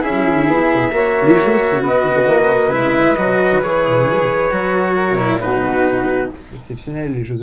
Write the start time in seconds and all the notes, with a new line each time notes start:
0.00 C#4 E4 G#4 E5
0.46 B3
0.91 A#3 F#4 C#5
1.81 B3 B4
1.87 D#5
2.27 A#3
2.70 G#3 E4 E5
3.15 F#3 F#4 D#5
3.62 E3 G#4 C#5
4.50 F#3 F#4
4.94 A#4
5.17 E4
5.39 B2 D#4 F#4 B4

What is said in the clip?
inouïe. Les Jeux c'est le plus grand rassemblement sportif du monde, c'est exceptionnel les Jeux